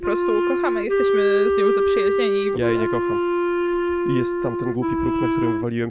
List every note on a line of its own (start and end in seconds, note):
0.00 0.87 F4
0.87 2.59 G4
2.59 4.76 F4
4.78 5.64 E4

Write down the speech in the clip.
prostu kochamy. Jesteśmy z nią zaprzyjaźnieni i w ogóle. Ja jej nie kocham. Jest tam ten głupi próg, na którym wywaliłem